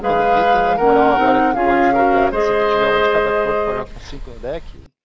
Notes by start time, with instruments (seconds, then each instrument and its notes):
0.00 bassoon G#3, clarinet G#4, oboe B4, flute F5
0.76 bassoon A#3, clarinet C#4, oboe A#4, flute F#5
1.15 bassoon C4, clarinet D#4
1.53 bassoon C#4, clarinet F4, oboe G#4, flute F5
1.94 clarinet F#4, oboe A#4
2.31 bassoon G#3, clarinet G#4, oboe C5, flute D#5